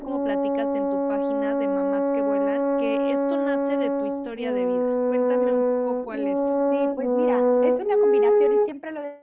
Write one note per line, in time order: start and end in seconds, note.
0.00 4.35 C#4
4.35 6.09 B3
6.11 6.96 C#4
6.96 7.81 B3
7.81 8.68 G#4